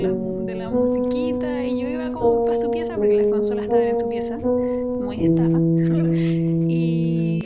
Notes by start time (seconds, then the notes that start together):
0.00 F#3
0.70 B3
2.21 A#3
2.95 G#3
3.68 A#3
4.42 B3
5.19 E3